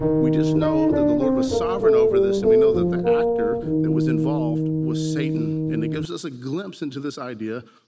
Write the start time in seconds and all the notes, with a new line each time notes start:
0.00 D#3
0.61 D#4
0.91 D4
1.19 C4
1.51 A#3
1.80 A3
2.10 G3
2.43 A3
2.73 F3
3.03 A#3
3.63 D#3